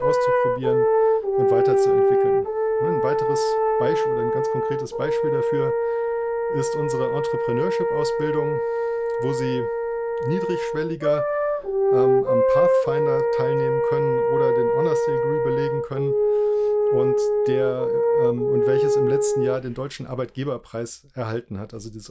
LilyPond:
\new Staff \with { instrumentName = "horn" } { \time 4/4 \tempo 4 = 98 b'4 a'4 g'2 | a'1 | ais'1~ | ais'1~ |
ais'2 d''4 g'4 | c''4 ais'2.~ | ais'2 gis'2~ | gis'4 ais'4 gis'2 | }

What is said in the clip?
auszuprobieren und weiterzuentwickeln. Ein weiteres Beispiel oder ein ganz konkretes Beispiel dafür ist unsere Entrepreneurship-Ausbildung, wo Sie niedrigschwelliger ähm, am Pathfinder teilnehmen können oder den Honors Degree belegen können. Und der ähm, und welches im letzten Jahr den deutschen Arbeitgeberpreis erhalten hat, also dieses